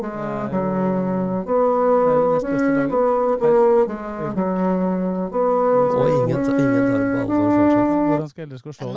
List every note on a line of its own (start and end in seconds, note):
0.00 0.48 G#3
0.51 1.45 F#3
1.45 2.41 B3
2.41 2.89 C#4
2.89 3.37 B3
3.39 3.86 A#3
3.86 4.34 G#3
4.34 5.30 F#3
5.30 6.27 B3
6.31 7.26 C#4
7.26 8.20 D4